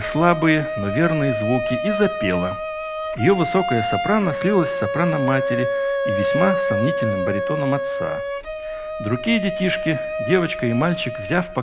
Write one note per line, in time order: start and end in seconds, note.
0.00 3.16 D#5
3.18 4.22 F5
4.22 8.43 C#5
8.44 11.59 D#5